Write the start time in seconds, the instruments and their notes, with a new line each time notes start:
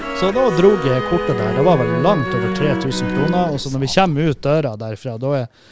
0.00 cello A#3 C#4, violin C#5, oboe E5
0.32 cello B3, violin F#4, oboe D#5
0.64 cello A#3
0.96 cello G#3, violin G#4
1.31 cello F#3
1.61 cello E3, oboe C#5
2.24 cello F#3 A#3, violin F#4
2.58 violin E4
2.88 cello B2 F#3, violin D#4, oboe B4